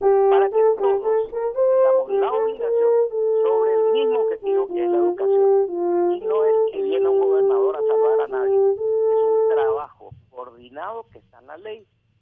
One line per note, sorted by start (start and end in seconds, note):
0.01 0.51 G4
0.51 0.77 A4
0.78 1.03 G4
1.03 1.28 A4
1.32 1.54 A#4
1.54 2.06 C5
2.07 2.30 G4
2.30 2.56 A4
2.59 3.10 A#4
3.10 4.39 A4
4.42 4.68 G4
4.69 5.16 F4
5.16 5.67 G4
5.67 6.19 F4
6.21 6.72 A4
6.74 7.75 G4
7.75 8.27 A4
8.29 8.76 G4
8.76 9.80 A4